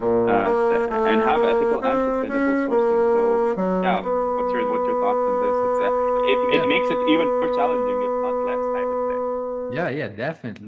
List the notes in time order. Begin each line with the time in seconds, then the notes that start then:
0.00 A#2
0.44 A#3
0.89 A3
1.33 A#3
1.81 C4
2.28 C#4
2.69 A#3
3.56 F#3
4.02 B3